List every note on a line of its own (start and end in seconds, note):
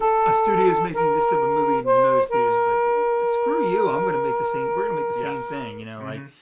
0.00 0.90 A4
0.93 1.84 A#4
1.84 2.29 C5
2.29 5.83 A#4